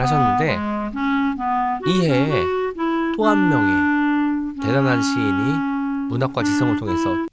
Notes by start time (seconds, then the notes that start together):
0.01 B3
0.45 G#3
0.92 C#4
1.36 B3
1.80 F#4
2.06 C#4
2.27 F#4
2.75 E4
3.19 D4
4.55 C#4
6.37 D4
6.83 E4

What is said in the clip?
하셨는데 이 해에 또한 명의 대단한 시인이 문학과 지성을 통해서